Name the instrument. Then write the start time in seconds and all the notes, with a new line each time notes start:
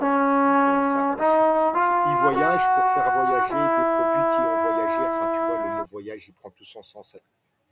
trombone
0.00 C#4
1.18 D#4
1.74 F4
2.34 F#4
3.50 E4